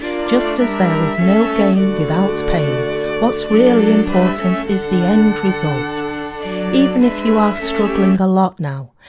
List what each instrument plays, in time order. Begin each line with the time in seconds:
0.00 cello A#3, viola D4, violin F4 D5
0.30 cello A3
0.58 cello G3, violin A#4 E5
1.17 cello A3, viola C#4, violin A4
1.75 cello D3, viola A3, violin F#4 D5
3.49 cello F#3, viola D4, violin A4
4.08 cello G3, violin B4 E5
4.36 cello A3, viola C#4, violin A4
4.67 cello D3, viola D4, violin F#5
6.40 cello F#3, violin D5
6.99 cello G#3, violin B4 E5
7.57 cello A3, viola C#4, violin A4
7.87 violin G4